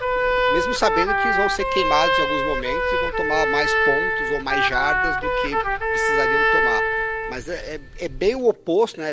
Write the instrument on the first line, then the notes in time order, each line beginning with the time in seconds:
oboe
0.00 B4
0.81 A4
1.06 G4
1.58 C5
2.63 B4
3.12 A4
4.48 G4
4.70 F#4
5.21 B4
5.51 A4
5.63 G4
5.80 A4